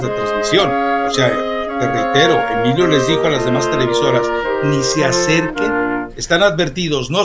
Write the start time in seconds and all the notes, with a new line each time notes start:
0.00 G#3 G#4 C5 D#5
0.56 C#4 C#5 F5
1.11 C4 D#5
1.66 C#4 C#5 F5
1.94 C4
2.21 A#3 A#4
2.74 C4 G4 C5 D#5
3.07 A#3
3.19 A#4
3.32 A3 F4 C5
3.84 A#3 A#4 D5
4.42 D#3 G4 C5
4.97 F3 F4 A4
5.27 D#4
5.52 A#2 D4 F4 A#4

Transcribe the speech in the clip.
de transmisión. O sea, te reitero, Emilio les dijo a las demás televisoras, ni se acerquen, están advertidos, no